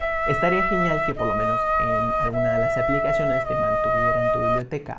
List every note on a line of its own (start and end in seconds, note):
0.00 1.14 E5
1.15 2.31 D#5
2.32 3.45 E5
3.45 4.60 D#5